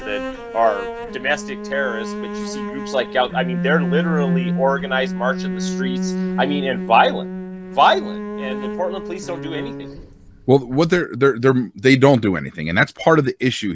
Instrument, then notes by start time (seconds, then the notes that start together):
cello
0.00 C4
0.35 A#3
1.07 G#3
3.31 F3
4.81 F#3
7.77 G#3
9.22 C#3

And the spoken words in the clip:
that are domestic terrorists, but you see groups like out. I mean, they're literally organized, march in the streets. I mean, and violent, violent, and the Portland police don't do anything. Well, what they're they're they're they don't do anything, and that's part of the issue